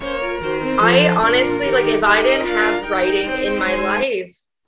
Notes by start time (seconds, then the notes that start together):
0.00 A#3 C#4 C5 C#5
0.20 F4 A#4
0.41 D#3 F#4 C5
0.60 C4
0.79 F3 F4 A4
1.05 D#4
1.21 A#2 D4 F4 A#4
1.63 D#3 D#4 G4
2.02 D#4 G4 A#4 D#5
2.40 D4 F4
2.47 F5
2.82 D#4 G5
3.23 C4 C5
3.64 G#3 G#5